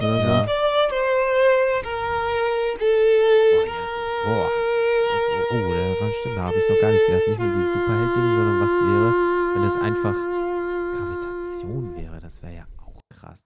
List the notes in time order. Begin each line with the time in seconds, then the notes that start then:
0.00 D#5
0.47 D5
0.90 C5
1.83 A#4
2.79 A4
3.66 A#4
6.47 A4
7.38 F4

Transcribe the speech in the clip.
oder so. Ja. Boah, ja, boah. Oh, oh, oh, daran stimmt, da habe ich noch gar nicht gedacht. Nicht nur die Superheld-Ding, sondern was wäre, wenn es einfach die Gravitation wäre. Das wäre ja auch krass.